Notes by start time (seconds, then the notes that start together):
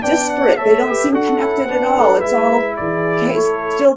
0.00 B3 D4 D5 G5
0.29 F#5
0.56 A3 A4 C#5 E5
0.85 G4 B4
1.10 D4 F#4 A4 F#5
1.39 C#4 E4
1.65 B3 D4 B4
1.97 A3
2.20 G#3 E4 E5
2.76 E3 G#4 D5
3.30 A3 A4 C#5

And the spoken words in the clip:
disparate? They don't seem connected at all. It's all still